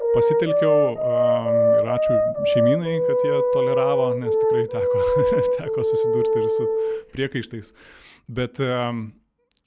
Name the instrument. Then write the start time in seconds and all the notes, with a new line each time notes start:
horn
0.00 A#4
0.45 D5
0.95 D#5
1.43 D5
1.86 D#5
2.34 D5
2.82 B4
4.23 A4
4.68 B4
5.64 A4